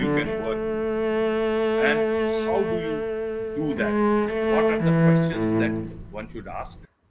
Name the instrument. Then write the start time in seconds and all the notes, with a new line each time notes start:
cello
0.00 D3
0.24 A3
3.78 G#3
4.29 A3
4.80 E3
5.33 A2